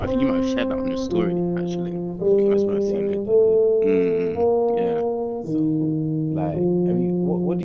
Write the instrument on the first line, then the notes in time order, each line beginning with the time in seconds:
tuba
0.02 C4
1.10 F3
2.20 G3
3.25 A3
4.34 A#3
5.43 D#3
6.54 F3